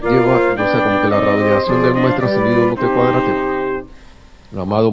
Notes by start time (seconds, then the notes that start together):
0.00 A#3 F4 D5 F5
0.30 C5
0.56 B3 D4 D5 G5
1.10 C4 D#4 D#5
1.37 G4 C5
1.66 F3 G#4 D5
1.94 D4 D#5
2.09 F5
2.19 G3 G4 B4 D5
2.49 F4
2.75 C3 D#4 G4 C5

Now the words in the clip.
lleva, o sea, como que la radiación de un Maestro Ascendido no te cuadra, te, el amado